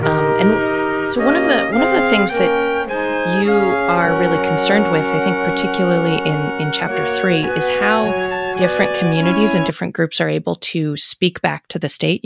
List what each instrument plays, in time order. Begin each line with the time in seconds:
0.00 double bass D#3, saxophone D#4, clarinet G4, trumpet A#4
0.57 double bass D#4
1.15 saxophone A#3, double bass C#4, trumpet D#5
1.72 saxophone C4, double bass C4, clarinet G#4, trumpet F5
2.29 double bass A#3, saxophone C#4, clarinet A#4, trumpet G5
2.86 double bass G#3, saxophone D#4, clarinet C5, trumpet G#5
3.41 double bass C#4, saxophone C#4, clarinet G#4, trumpet F5
3.99 double bass F#3, clarinet A#4, trumpet F#5
6.86 double bass A#3, saxophone F#4, clarinet C#5
7.41 double bass B3, clarinet B4, trumpet G#5
7.99 double bass F#3, clarinet C#5
8.30 trumpet A5
8.55 double bass B3, clarinet D5, trumpet G#5
9.14 double bass C#4, saxophone E4, clarinet C#5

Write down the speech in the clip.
Um, and so one of the one of the things that you are really concerned with, I think, particularly in in chapter three, is how different communities and different groups are able to speak back to the state.